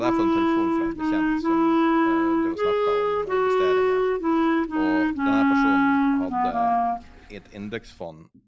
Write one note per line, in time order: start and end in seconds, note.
0.00 0.93 E4
0.95 1.41 D#4
1.41 2.55 E4
2.55 3.25 G#4
3.27 4.19 F#4
4.19 4.66 E4
4.67 5.14 D#4
5.14 6.28 C#4
6.28 6.51 B3
6.51 6.97 A#3